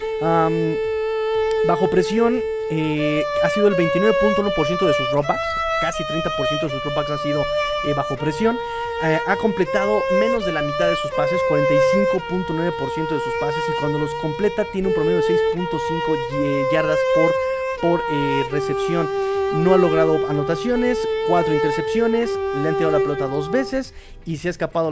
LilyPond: \new Staff \with { instrumentName = "violin" } { \time 4/4 \tempo 4 = 81 a'1 | d''4 cis''4 d''4 e''4 | dis''4 d''2 ais'4~ | ais'4 c''4 d''4 c''4~ |
c''8 ais'2.~ ais'8 | a'4 ais'4 c''2 | ais'4 g'2. | a'2 g'2 | }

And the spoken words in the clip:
bajo presión eh, ha sido el 29.1% de sus dropbacks, casi 30% de sus dropbacks ha sido eh, bajo presión. Eh, ha completado menos de la mitad de sus pases, 45.9% de sus pases y cuando los completa tiene un promedio de 6.5 yardas por, por recepción. No ha logrado anotaciones, 4 intercepciones, le han tirado la pelota dos veces y se ha escapado